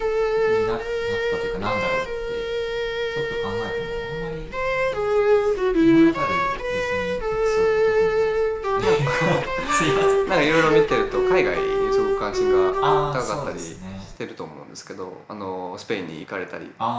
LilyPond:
\new Staff \with { instrumentName = "viola" } { \time 4/4 \tempo 4 = 146 a'2 ais'2 | c''4 ais'2.~ | ais'2. c''4 | gis'4. fis'8 e'4 cis''4 |
b'4. a'2~ a'8~ | a'4 g'8 a'8 b'4 c''8 d''8 | g'4 c''8 b'8 a'8 g'8 fis'4 | g'2 fis'4 g'4 | }